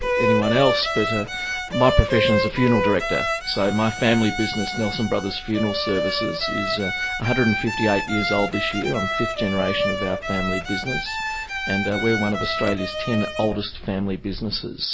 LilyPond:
\new Staff \with { instrumentName = "violin" } { \time 4/4 \tempo 4 = 141 b'4 d''4 e''4 fis''4 | d''4 c''4 b'4 e''4 | fis''1~ | fis''4 d''2 e''4 |
fis''4 g''4 a''4 f''4 | e''8 f''16 g''16 e''4 d''2 | e''4 fis''8 g''8 a''4 g''4 | fis''4 e''4 dis''2 | }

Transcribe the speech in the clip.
anyone else, but uh, my profession is a funeral director. So my family business, Nelson Brothers Funeral Services, is uh, 158 years old this year. I'm fifth generation of our family business, and uh, we're one of Australia's 10 oldest family businesses.